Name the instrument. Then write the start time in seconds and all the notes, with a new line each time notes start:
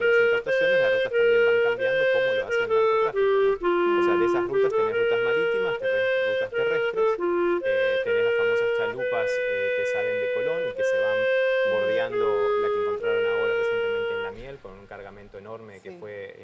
clarinet
0.00 A#4
0.45 C5
1.11 A#4
1.77 C5
2.47 A#4
2.67 A4
3.12 G4
3.60 F4
4.50 G4
4.70 A4
4.90 A#4
5.80 C5
6.51 A#4
6.94 A4
7.18 F4
7.60 C5
8.05 A#4
8.96 B4
10.75 C5
12.09 G#4
13.00 A#4